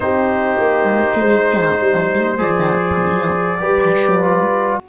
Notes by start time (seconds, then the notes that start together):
0.00 C4 D#4 G4 C5
0.58 A#3
1.18 G#3 C5
1.80 G3
2.38 F3 G#4 D5
3.59 G3 G4 B4
4.21 F4